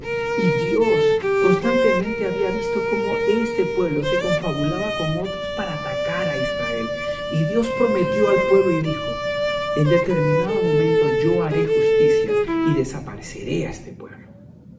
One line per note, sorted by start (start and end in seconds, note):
0.03 0.79 A#4
0.79 1.20 A4
1.22 1.62 G4
1.62 2.02 C5
2.02 4.02 A#4
4.02 4.20 C5
4.20 4.40 D5
4.41 5.22 D#5
5.24 7.62 D5
7.62 8.83 C5
8.84 9.85 D5
9.85 10.05 C5
10.09 10.47 B4
10.47 11.48 A4
11.49 11.67 G#4
11.67 12.27 A4
12.27 12.47 G#4
12.47 12.87 E4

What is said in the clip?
Y Dios constantemente había visto cómo este pueblo se confabulaba con otros para atacar a Israel. Y Dios prometió al pueblo y dijo, en determinado momento yo haré justicia y desapareceré a este pueblo.